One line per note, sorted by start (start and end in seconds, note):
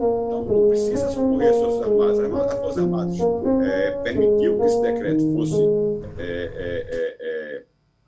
0.00 0.46 A#3
0.48 0.93 G#3
0.93 1.15 C#4
1.15 1.38 C4
1.39 1.84 A#3
1.84 2.30 G#3
2.33 2.75 C#4
2.75 3.19 F3
3.19 3.42 A#3
3.44 3.66 C4
3.66 4.12 C#4
4.15 4.58 G#3
4.58 5.04 A#3
5.04 5.50 D#3
5.51 5.96 G#3